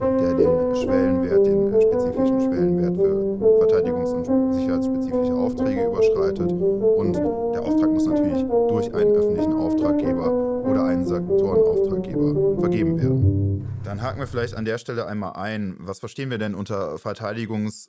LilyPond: \new Staff \with { instrumentName = "tuba" } { \time 4/4 \tempo 4 = 141 c'4 b4 c'4 g4 | a8 b8 c'4 f4 g4 | a4 b4 c'2 | b4 c'8 ais8 a8 g8 f8 g8 |
a8 f16 d'16 ais4 dis'4 d'8 c'8 | ais4 gis4 dis'4 d'8 c'8 | b4 c'4 f8 g8 a8 g8 | fis8 d8 g8 f8 e8 c8 g,4 | }